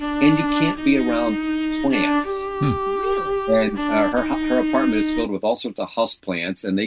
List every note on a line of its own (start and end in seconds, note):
0.00 0.75 D4
0.77 1.90 D#4
1.91 2.24 D4
2.24 3.74 G4
3.76 4.14 D4
4.16 5.25 D#4